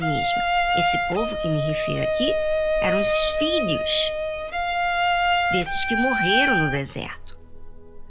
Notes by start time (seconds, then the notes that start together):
0.00 F5
1.16 D#5
4.51 F5
5.65 G5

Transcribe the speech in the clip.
mesmo. Esse povo que me refiro aqui eram os filhos desses que morreram no deserto.